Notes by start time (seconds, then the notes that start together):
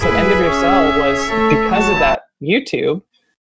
0.00 E4 G#4 B4 E5
0.44 C#4 C#5
1.28 A3 A4
1.72 F#3 F#4 A5
1.95 E4